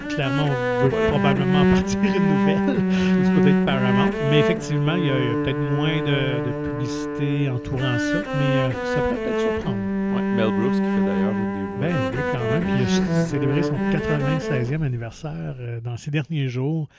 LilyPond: \new Staff \with { instrumentName = "cello" } { \time 4/4 \tempo 4 = 131 d'8 cis'8 b4 a8 g8 fis4 | g2 fis2 | g4 a4 d2~ | d1~ |
d4 d'4 c'4 b4 | a4 g2.~ | g2 c'8 b8 a8 g8 | fis8 e8 d4 g8 a8 c'8 a8 | }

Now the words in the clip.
Clairement, on veut Voilà. probablement en partir une nouvelle du côté de Paramount. Mais effectivement, il y a, il peut-être moins de, de publicité entourant ça. Mais euh, ça pourrait peut-être surprendre. Ouais, Mel Brooks qui fait d'ailleurs une des voix. Ben là, oui, quand même. Puis il a célébré son 96e anniversaire euh, dans ces derniers jours.